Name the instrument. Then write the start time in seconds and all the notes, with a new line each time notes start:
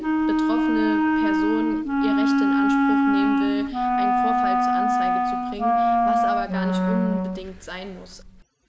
clarinet
0.00 D#4
1.84 C#4
3.70 B3
5.57 A#3
6.46 F#3